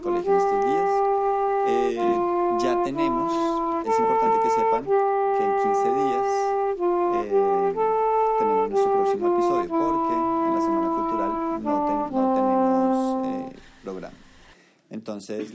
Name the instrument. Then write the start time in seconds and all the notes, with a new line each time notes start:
saxophone
0.00 F4
0.22 G4
1.91 F4
2.91 E4
3.83 A4
4.84 G4
6.75 F4
7.27 G4
7.72 A4
8.68 G4
9.16 F4
9.65 E4
11.60 D4
12.08 C4